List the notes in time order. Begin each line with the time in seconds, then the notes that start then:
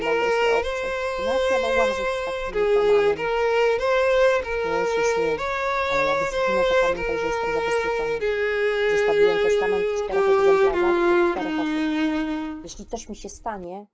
0.00 A#4
0.63 C5
2.52 G#4
3.16 A#4
3.79 C5
4.43 A#4
5.37 C#5
6.32 C5
6.96 A#4
8.19 G#4
10.11 G4
10.73 F4
11.38 D#4